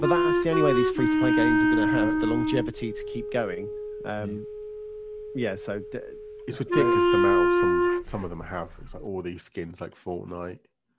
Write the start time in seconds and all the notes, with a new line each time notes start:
0.00 F4
0.49 F#4
0.94 D#4
2.69 G#4
6.68 F4